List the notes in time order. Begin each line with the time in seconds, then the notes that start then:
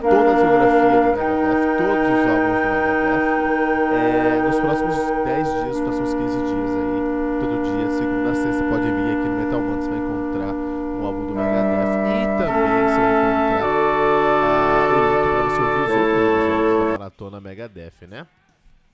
0.00 A#3 D4 A#4 F5
1.13 D#4 G5
3.43 D#3
5.68 A#3 D4 F5
11.33 G3 E5
12.46 A3 C#4 A4
13.59 D3 F#4 D5
15.85 A3 E4 C#5